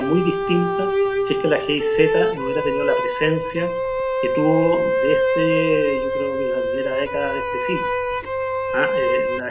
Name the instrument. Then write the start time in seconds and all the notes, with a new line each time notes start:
violin
0.00 G4
1.78 A4
2.36 B4
3.54 C5
7.05 B4
8.25 C5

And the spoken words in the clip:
muy distinta si es que la GIZ no hubiera tenido la presencia que tuvo desde, yo creo que la primera década de este siglo. ¿Ah? Eh, la